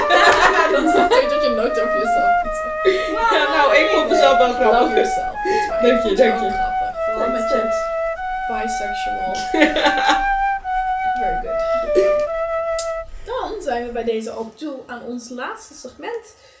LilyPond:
\new Staff \with { instrumentName = "flute" } { \time 4/4 \tempo 4 = 147 d''4 dis''4 f''8. dis''16 d''4 | dis''4 f''4 dis''2 | cis''4 dis''4 f''4 fis''4~ | fis''4 gis''4 e''4 fis''4~ |
fis''4 e''2. | fis''1 | g''2 fis''2 | e''4 d''4 e''2 | }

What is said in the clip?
dat is natuurlijk dat je nooit over jezelf moet zeggen. Ja, nou, ik vond mezelf wel grappig. Love yourself. Dank ik je, je dank ook je. grappig. Vooral Thanks, met je bisexual. Very good. Dan zijn we bij deze al toe aan ons laatste segment.